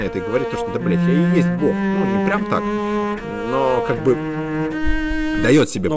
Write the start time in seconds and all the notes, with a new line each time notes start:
0.01 A#3
0.79 F3
1.58 G3
2.39 G#3
3.18 A#3
3.97 D#3
4.71 D#4